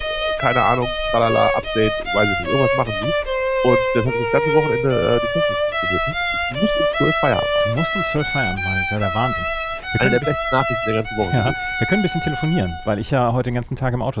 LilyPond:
\new Staff \with { instrumentName = "violin" } { \time 4/4 \tempo 4 = 147 dis''4 e''4 dis''4 cis''4 | dis''4 f''4 cis''4 dis''8 d''8 | c''2 ais'2 | d''2 e''4 f''4 |
d''4 e''4 d''4 e''4 | fis''4 g''4 e''2 | fis''4 e''2 fis''4~ | fis''1 | }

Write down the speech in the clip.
keine Ahnung, tralala, Update, weiß ich nicht. Irgendwas machen sie. Und deshalb ist das ganze Wochenende äh, die Technik funktioniert nicht. Ich muss um 12 Feierabend machen. Du musst um 12 Feierabend machen, das ist ja der Wahnsinn. Wir Eine der besten Nachrichten der ganzen Woche. ja, wir können ein bisschen telefonieren, weil ich ja heute den ganzen Tag im Auto